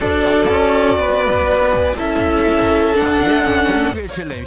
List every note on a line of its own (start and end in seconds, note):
0.00 0.47 D4
0.00 1.97 F#4
0.00 0.98 A4
0.00 1.97 D5
0.48 0.97 C#4
0.97 1.95 B3
0.97 1.95 B4
1.95 2.97 C#4
1.95 2.94 E4
1.95 3.92 A4
1.95 2.95 E5
2.94 3.43 D4
2.94 3.94 D4
2.94 3.94 F#5
3.43 3.92 C#4